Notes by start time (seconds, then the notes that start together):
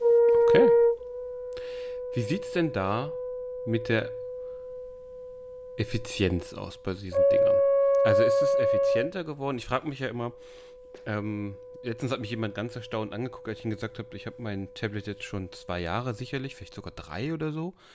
0.00 A#4
0.97 B4
7.11 C#5
9.11 B4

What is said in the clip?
Okay. Wie sieht es denn da mit der Effizienz aus bei diesen Dingern? Also ist es effizienter geworden? Ich frage mich ja immer, ähm, letztens hat mich jemand ganz erstaunt angeguckt, als ich ihm gesagt habe, ich habe mein Tablet jetzt schon zwei Jahre sicherlich, vielleicht sogar drei oder so.